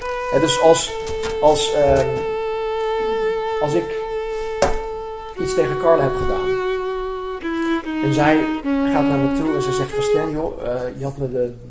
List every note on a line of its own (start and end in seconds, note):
0.00 0.82 B4
0.86 5.35 A4
5.35 7.40 F#4
7.42 7.83 E4
7.84 8.63 D#4
8.63 9.45 C#4
9.46 9.87 F#4
9.91 10.32 G#4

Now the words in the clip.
dus als, als, ehm, als ik iets tegen Carla heb gedaan en zij gaat naar me toe en ze zegt van Stan, joh, uh, je had me de,